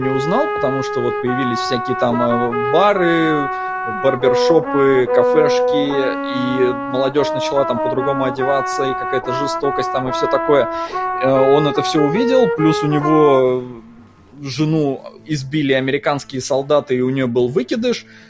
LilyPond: \new Staff \with { instrumentName = "trombone" } { \time 4/4 \tempo 4 = 143 gis'2. fis'4~ | fis'4 e'8 fis'8 gis'4 fis'4~ | fis'2 b4 cis'4 | b2 cis'2~ |
cis'4 dis'4 e'8 dis'8 cis'4 | fis'2 e'4 fis'4 | e'2 fis'4 gis'4 | fis'8 gis'8 ais'4 gis'8. fis'16 f'4 | }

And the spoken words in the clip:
не узнал, потому что вот появились всякие там э, бары, барбершопы, кафешки, и молодежь начала там по-другому одеваться, и какая-то жестокость там, и все такое. Э, он это все увидел, плюс у него жену избили американские солдаты, и у нее был выкидыш.